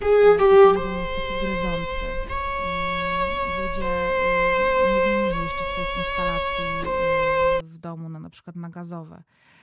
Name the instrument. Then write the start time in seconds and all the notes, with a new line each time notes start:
viola
0.01 G#4
0.38 G4
0.75 C5
2.29 C#5
3.81 C5
5.31 C#5
6.85 C5